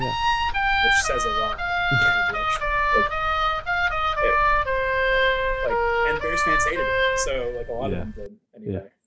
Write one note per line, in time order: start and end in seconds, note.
0.00 0.52 A#5
0.54 1.03 G5
1.03 1.55 D#5
1.58 2.33 F5
2.33 2.59 D#5
2.60 3.09 D5
3.09 3.61 D#5
3.66 3.90 F5
3.90 4.15 D#5
4.15 4.65 D5
4.65 5.68 C5
5.68 6.20 A#4
6.20 6.71 D5
6.75 7.26 C5